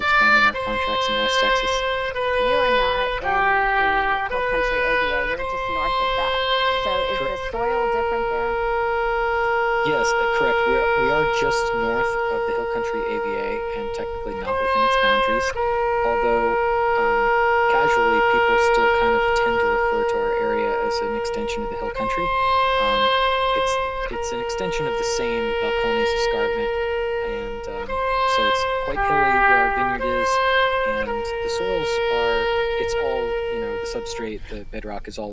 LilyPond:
\new Staff \with { instrumentName = "oboe" } { \time 4/4 \tempo 4 = 56 d''8 c''4. b'4 g'4 | b'4 c''2 ais'4~ | ais'1~ | ais'4. c''4 ais'4.~ |
ais'1~ | ais'8 c''2 ais'4.~ | ais'2 c''4 g'4 | c''4 ais'2. | }